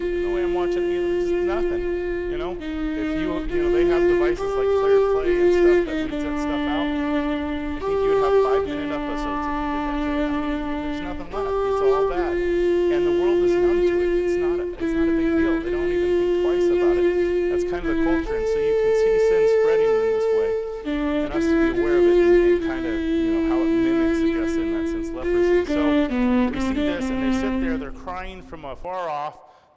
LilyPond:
\new Staff \with { instrumentName = "viola" } { \time 4/4 \tempo 4 = 69 f'2. dis'4 | f'4 g'4 f'8. dis'16 d'4~ | d'4 g'4 d'2~ | d'4 g'4 f'2~ |
f'4 e'4 f'2~ | f'8 e'8 a'2. | d'8 e'8 f'4 e'2~ | e'4 f'8 d'8 b8 c'16 d'16 c'4 | }